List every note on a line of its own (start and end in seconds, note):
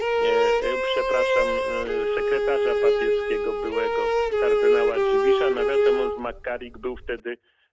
0.00 0.62 A#4
0.62 1.85 C5
1.86 3.71 G#4
3.71 4.31 A#4
4.31 4.93 G#4
4.94 5.56 G4
5.56 6.18 G#4